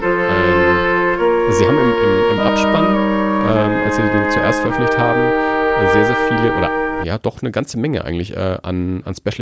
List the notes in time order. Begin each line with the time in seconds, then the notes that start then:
0.00 F3 F4 A4 C5
1.17 A#3 A#4 C#5
2.35 G3 D#4 D#5
2.94 C#5
3.53 G#3 G#4 C5
4.68 D#3 G4 A#4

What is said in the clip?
ein, also sie haben im, im, im Abspann, ähm, als sie den zuerst veröffentlicht haben, äh, sehr, sehr viele oder ja, doch eine ganze Menge eigentlich äh, an, an Special